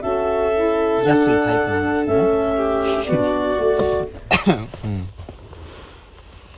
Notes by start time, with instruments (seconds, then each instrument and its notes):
0.00 tuba C#4, saxophone F#4, violin A4, clarinet E5
0.53 saxophone E4
1.02 saxophone D4, tuba D4, clarinet F#5
2.04 tuba A3, saxophone C#4, clarinet E5
2.55 violin G4
3.04 tuba B3, violin F#4, clarinet D5
3.10 saxophone D4
3.56 tuba A3, saxophone F#4